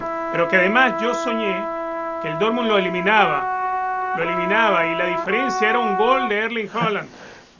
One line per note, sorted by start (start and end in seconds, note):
0.00 3.16 E4
3.16 4.21 F#4
4.22 5.28 E4
5.29 6.31 F#4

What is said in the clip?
Pero que además yo soñé que el Dortmund lo eliminaba lo eliminaba y la diferencia era un gol de Erling Haaland.